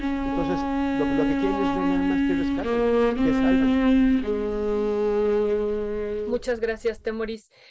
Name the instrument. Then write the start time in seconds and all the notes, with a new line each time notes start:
viola
0.00 C#4
2.64 A#3
3.16 C4
4.23 G#3